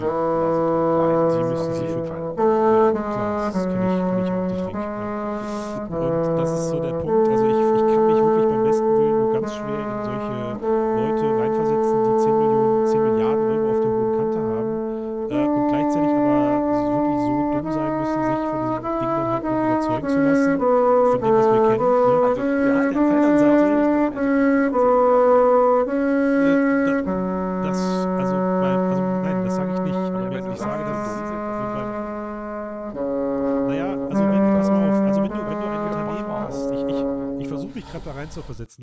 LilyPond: \new Staff \with { instrumentName = "bassoon" } { \time 4/4 \tempo 4 = 51 e2 a8 gis8 fis4 | gis4 e4 a2 | gis4 a2.~ | a4 d'2 dis'4 |
e'8 dis'8 cis'8 b8 a8 b8 cis'8 d'8~ | d'8 cis'8 b4 cis'4 fis4~ | fis2 gis2 | cis4 g4 gis4 cis4 | }